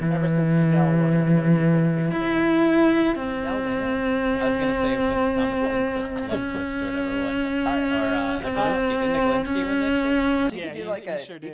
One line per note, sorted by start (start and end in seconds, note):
0.00 2.11 E3
2.11 3.15 E4
3.15 6.30 C4
6.30 8.41 C#4
8.43 9.45 C4
9.45 10.50 C#4